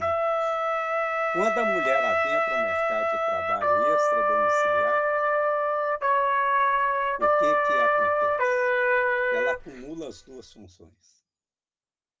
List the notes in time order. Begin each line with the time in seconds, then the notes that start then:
0.00 E5
3.61 D5
6.01 C#5
7.20 D5
8.39 B4